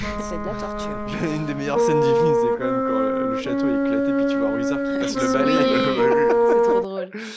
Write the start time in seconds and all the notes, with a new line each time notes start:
0.01 G#3
1.72 A#3
2.59 C4
3.43 C#4
5.13 C4
5.96 A#3